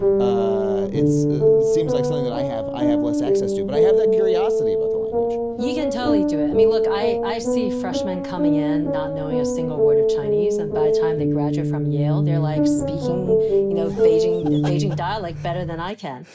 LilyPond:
\new Staff \with { instrumentName = "tuba" } { \time 4/4 \tempo 4 = 129 g2 d4 a4 | b4 cis'4 d'4 g4 | a2. ais4 | b8 cis'8 d'4 a4 ais4 |
b4 cis'4 d'4 cis'4 | b4 a4 gis4 a4 | d2. d'8 cis'8 | b8 a8 g4 a4 d4 | }